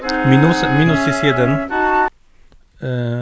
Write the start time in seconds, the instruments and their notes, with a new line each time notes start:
0.00 bassoon C4, clarinet D#4, oboe G#4, flute F#5
0.85 clarinet C#4, bassoon C#4, flute E5
1.68 bassoon D#4, clarinet F#4, oboe F#4, flute A5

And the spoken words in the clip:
Minus, minus jest jeden, yy,